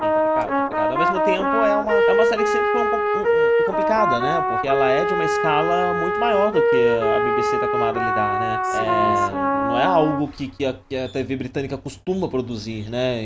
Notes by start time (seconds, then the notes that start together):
0.00 D#4
0.47 C#4
0.72 D#4
0.95 F4
1.15 D#4
1.40 C#4
1.88 A#4
2.36 G#4
3.23 A#4
3.72 D#4
3.97 F4
4.19 F#4
4.67 G#4
6.53 A#4
7.00 G#4
7.94 F#4
8.86 F4
9.31 C#4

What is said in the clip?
Sim, complicado, complicado. Ao mesmo tempo, é uma, é uma série que sempre foi um, um- um- complicada, né? Porque ela é de uma escala muito maior do que a BBC tá acostumada a lidar, né? Sim, é, sim. Não é algo que, que, a, que a TV britânica costuma produzir, né?